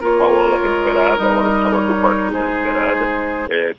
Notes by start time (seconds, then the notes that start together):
0.00 A#3 F4 A#4 C#5
0.63 G#3
1.16 G3 D#4 D#5
1.72 C#5
2.32 G#3 G#4 C5